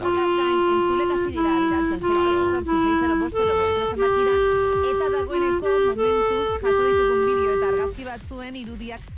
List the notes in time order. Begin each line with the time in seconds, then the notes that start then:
0.00 F4
1.32 E4
1.99 F4
2.63 E4
3.31 A4
3.96 G4
5.29 F4
5.61 G4
5.95 A4
6.61 G4